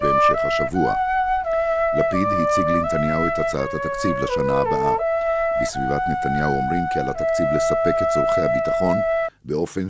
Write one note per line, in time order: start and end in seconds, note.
0.00 0.33 D5
0.33 0.69 E5
0.73 1.44 F#5
1.44 2.12 E5
2.12 2.83 D5
2.83 3.54 E5
3.57 4.29 C#5
4.29 4.64 B4
4.64 4.98 A4
4.98 5.69 E5
5.72 7.14 F#5
7.14 9.29 E5